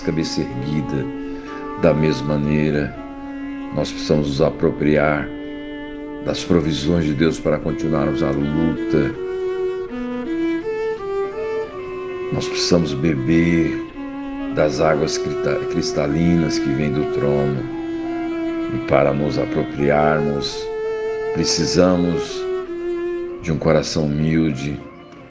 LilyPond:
\new Staff \with { instrumentName = "viola" } { \time 4/4 \tempo 4 = 82 cis'2 d'2 | cis'2 d'2~ | d'2~ d'8 e'4 d'8 | e'8 fis'4 b8 e'8 a'8 g'8 a'8 |
fis'2 e'4 cis'4 | fis'2 e'4 fis'4 | e'2 dis'4 gis'4 | a'2 gis'8 fis'8 f'4 | }